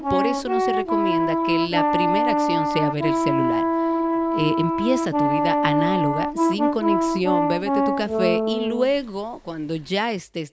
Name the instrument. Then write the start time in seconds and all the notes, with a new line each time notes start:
saxophone
0.00 C#4
0.44 F#4
0.84 E4
1.68 D4
2.96 E4
5.08 D4
6.33 E4
6.55 D4
6.78 E4
7.21 D4
7.61 C#4
8.03 A3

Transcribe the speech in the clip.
Por eso no se recomienda que la primera acción sea ver el celular. Eh, empieza tu vida análoga, sin conexión, bébete tu café y luego, cuando ya estés